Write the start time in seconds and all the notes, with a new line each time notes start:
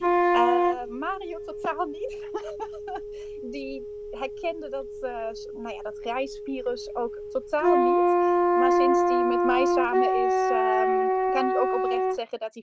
0.00 F4
0.74 G#4
7.58 F4
9.87 F#4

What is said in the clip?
Uh, Mario totaal niet. Die herkende dat, uh, nou ja, dat reisvirus ook totaal niet. Maar sinds hij met mij samen is, um, kan hij ook oprecht zeggen dat hij